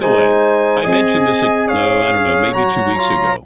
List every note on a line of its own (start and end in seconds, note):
0.00 0.86 G#3
0.00 0.83 D#4
0.00 0.83 C5
0.00 1.67 G#5
0.83 1.70 C4
0.83 2.52 G#4
0.83 1.68 D#5
1.67 2.53 C#4
1.67 3.36 C#5
1.67 2.52 F5
2.53 3.36 F#3
2.53 2.96 F#4
2.53 3.36 A#5
2.97 3.36 F4